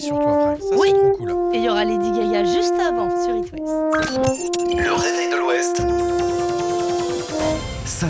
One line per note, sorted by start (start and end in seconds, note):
0.00 0.58 D4
0.59 1.17 G4
1.18 3.51 F4
3.52 4.07 D#4
4.07 4.36 C4
4.38 7.29 F4
7.29 7.58 D#4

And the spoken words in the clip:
surtout après, ça Oui. c'est trop cool. Et il y aura Lady Gaga juste avant sur It West. Le réveil de l'Ouest. Ça